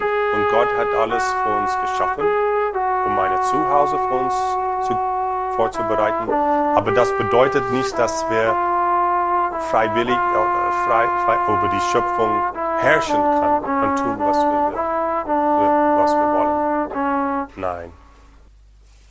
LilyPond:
\new Staff \with { instrumentName = "trombone" } { \time 4/4 \tempo 4 = 110 gis'2 fis'2 | gis'4 fis'2.~ | fis'2~ fis'8 e'4 d'8~ | d'8 g'2 e'4 f'8~ |
f'4. e'4 f'4.~ | f'2. e'4 | d'4 cis'4 d'4 e'4 | d'2. cis'4 | }